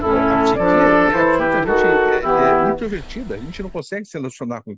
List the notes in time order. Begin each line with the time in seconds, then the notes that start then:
0.00 A2 C#4 E4 A4
0.55 F3 D4 A4 D5
1.11 E3 E4 C5
1.38 G4 B4
1.64 D#3 F#4 A4
2.21 E3 B3 E4 G4